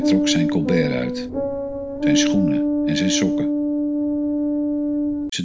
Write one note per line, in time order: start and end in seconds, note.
0.00 0.65 D4
0.65 1.31 B3
1.33 1.99 C#4
1.99 5.28 D4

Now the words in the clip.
trok zijn colbert uit, zijn schoenen en zijn sokken. Ze